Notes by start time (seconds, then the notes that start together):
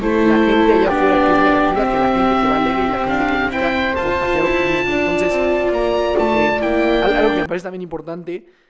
0.00 A3 E4 A4 C5
0.86 B3 D4 G4 D5
1.74 C4 E5
3.07 D4 F5
3.50 E4 C5 G5
3.95 F4 A5
4.43 E4
4.84 D4 D5
5.29 C4
5.71 A#3 A#5
6.18 A3 A5
6.61 A#3 E4 G5
7.08 D4